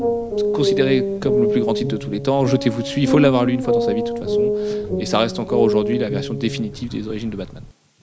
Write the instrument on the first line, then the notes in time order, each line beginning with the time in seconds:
tuba
0.00 A#3
0.30 G#3
0.60 G3
1.24 G#3
1.82 C#3
2.43 C#4
3.05 C4
3.63 A#3
4.24 G#3
4.90 F#3
5.48 G#3
6.09 C#3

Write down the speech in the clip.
Considéré comme le plus grand titre de tous les temps, jetez-vous dessus. Il faut l'avoir lu une fois dans sa vie, de toute façon. Et ça reste encore aujourd'hui la version définitive des origines de Batman.